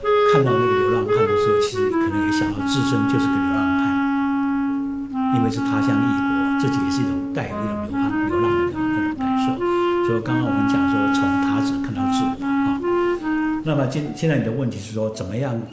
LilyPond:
\new Staff \with { instrumentName = "clarinet" } { \time 4/4 \tempo 4 = 141 gis'4 fis'4. gis'16 a'16 gis'4 | fis'8 e'8 dis'4 cis'2~ | cis'1 | c'4 cis'2.~ |
cis'4. gis4 cis'8 dis'8 f'8~ | f'8 dis'4 c'4 f'4. | dis'8 cis'2.~ cis'8 | c'4 cis'4 f'4 dis'4 | }